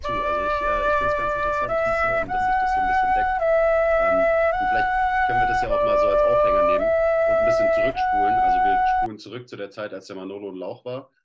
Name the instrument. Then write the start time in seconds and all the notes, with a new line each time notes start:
flute
0.03 D5
1.67 E5
2.27 F#5
3.39 E5
4.51 F#5
5.68 D5
6.78 E5
7.93 F#5